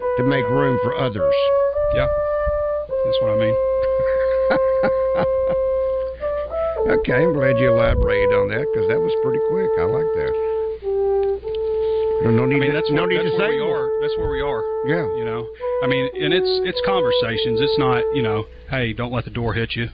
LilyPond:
\new Staff \with { instrumentName = "horn" } { \time 4/4 \tempo 4 = 104 b'2 cis''4 d''4~ | d''4 c''2.~ | c''2~ c''8. d''8 e''8 a'16~ | a'16 b'8 cis''4 b'4 a'4~ a'16~ |
a'2~ a'8. g'4 a'16~ | a'1~ | a'2. b'4 | fis'4 b'4 a'2 | }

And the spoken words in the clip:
to make Yeah. room for others? Yeah, that's what I mean. Okay, I'm glad you elaborated on that because that was pretty quick. I like that. No, no need I mean to, that's no where, need that's to where say we more. are. That's where we are. Yeah. You know, I mean, and it's it's conversations. It's not you know, hey, don't let the door hit you.